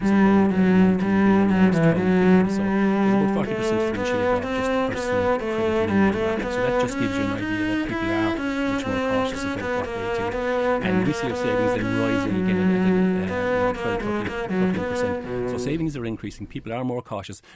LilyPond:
\new Staff \with { instrumentName = "cello" } { \time 4/4 \tempo 4 = 122 g4 fis4 g4 fis8 e8 | fis4 g2 a4 | b4 c'4 b4 a4 | g8 a8 b4 cis'4 dis'4 |
e'4 cis'4 c'4 cis'8 b8 | ais4 b4 fis8 ais8 b4 | cis'4 fis2 b4 | ais8 gis8 ais8 fis8 b4 b,4 | }